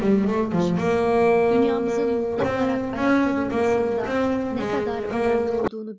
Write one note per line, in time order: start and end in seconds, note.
0.00 0.27 G3
0.27 0.52 A3
0.52 0.77 F3
0.77 2.39 A#3
2.44 2.96 C4
2.96 3.50 C#4
3.51 4.05 A#3
4.06 4.58 C4
4.58 5.11 G#3
5.11 5.65 A#3